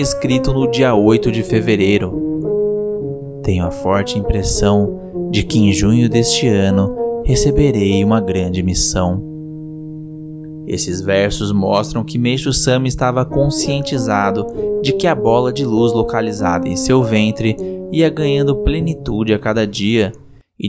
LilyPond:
\new Staff \with { instrumentName = "tuba" } { \time 4/4 \tempo 4 = 99 cis'8 c'8 ais8 gis8 fis8 f8 fis8 dis8 | gis4 cis4 cis'8 b8 ais8 gis8 | fis8 f8 dis4 ais4 b8 ais8 | gis4 ais4 dis2~ |
dis1~ | dis2 dis'8 cis'8 c'8 ais8 | gis8 g8 gis4 ais4 c'4 | cis'4 fis4 gis4 cis4 | }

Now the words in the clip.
escrito no dia 8 de fevereiro. Tenho a forte impressão de que em junho deste ano receberei uma grande missão. Esses versos mostram que Meixo Sama estava conscientizado de que a bola de luz localizada em seu ventre ia ganhando plenitude a cada dia e